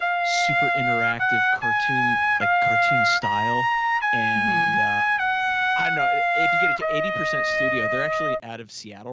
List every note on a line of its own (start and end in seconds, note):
0.00 1.17 F5
1.18 1.58 F#5
1.60 2.40 G#5
2.40 3.20 F5
3.22 4.01 A#5
4.01 5.19 G#5
5.19 5.98 F#5
5.98 6.78 F5
6.80 8.40 D#5